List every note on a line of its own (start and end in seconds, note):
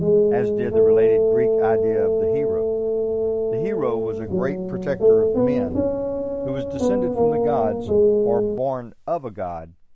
0.00 0.71 G#3
0.71 4.28 A3
4.31 5.00 F#3
5.00 5.34 A3
5.34 5.70 B3
5.74 6.80 C#4
6.80 7.15 B3
7.15 7.86 A#3
7.87 8.58 G#3